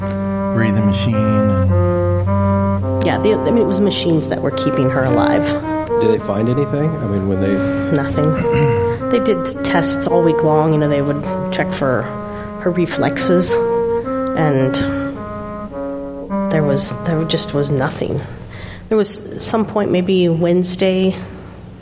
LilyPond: \new Staff \with { instrumentName = "bassoon" } { \time 4/4 \tempo 4 = 107 g2 c'4 f4 | g4 c2. | c'4 d'4 dis'8 ais8 gis4~ | gis4 cis'4. c'8 ais4 |
c'4 cis'4 ais4 gis4 | fis4 gis2 cis'8 c'8 | ais4 c'4 cis'4 gis4 | cis4 g4 gis2 | }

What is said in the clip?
breathing machine and yeah, the, I mean, it was machines that were keeping her alive. Did they find anything? I mean, when they nothing. they did tests all week long. You know, they would check for her reflexes, and there was there just was nothing. There was some point, maybe Wednesday,